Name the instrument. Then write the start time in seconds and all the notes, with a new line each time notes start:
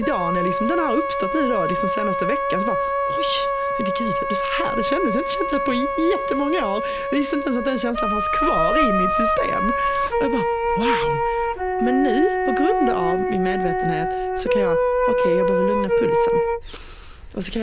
flute
0.00 C#5
7.94 D#5
9.36 C#5
10.10 A#4
11.55 F#4
14.44 B4
15.87 A#4